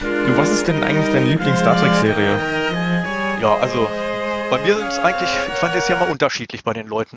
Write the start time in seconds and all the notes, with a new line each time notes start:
0.00 G#3 D4 F4 A#4
0.67 G3 D#4 A#4 D#5
1.37 F3 G#3 C5 F5
1.70 D5
2.04 D#3 A#3 D#5 G5
2.39 A#4
2.69 F3 G#4 G#5
3.04 G3 C#5
3.40 G#3 C5 D#5
4.74 C#4 C#5 F5
5.13 C4
5.45 A#3 A#4 F#5